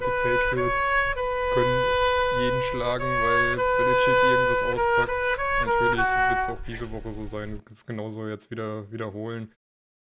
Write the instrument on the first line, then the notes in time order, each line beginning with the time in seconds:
oboe
0.00 B4
0.56 C#5
1.15 B4
2.99 C#5
3.57 B4
4.76 A#4
5.07 B4
5.37 C#5
5.66 A#4
5.96 F#4